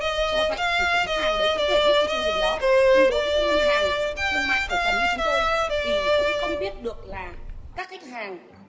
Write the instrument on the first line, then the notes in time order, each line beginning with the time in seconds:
violin
0.00 D#5
0.57 F5
1.06 D#5
1.57 D5
2.07 D#5
2.60 C5
3.11 D5
4.16 G5
4.69 F5
5.17 E5
5.69 D5